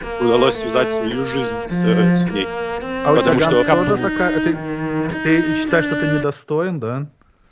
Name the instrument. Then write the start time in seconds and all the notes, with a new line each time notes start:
cello
0.03 A#3
0.54 A3
1.12 A#3
1.70 F3
2.29 A#3
2.81 C4
3.40 D4
3.97 D#4
4.53 D#3
5.12 D#4
5.67 D4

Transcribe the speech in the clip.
удалось связать свою жизнь с, с ней. А у тебя, что- тоже такая... Ты, ты считаешь, что ты недостоин, да?